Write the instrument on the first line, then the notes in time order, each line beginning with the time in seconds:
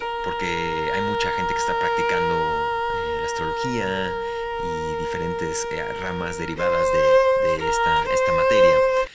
violin
0.00 A#4
6.57 C5
7.59 A#4
8.05 C5